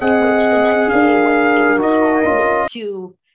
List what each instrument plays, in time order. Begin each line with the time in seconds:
0.00 tuba C4, trombone G#4, horn D#5, trumpet F#5
0.89 tuba D4, horn A#4, trumpet F5
1.77 tuba D#4, trombone F#4, trumpet D#5
2.24 tuba C#4, trombone F4